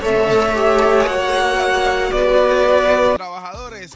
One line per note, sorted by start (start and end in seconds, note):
0.00 1.06 A3
0.00 0.54 A4
0.00 2.11 C#5
0.00 1.06 E5
0.54 1.06 G4
1.06 2.11 A#3
1.06 3.16 F#4
1.06 2.11 F#5
2.11 3.16 B3
2.11 3.16 B4
2.11 3.16 D5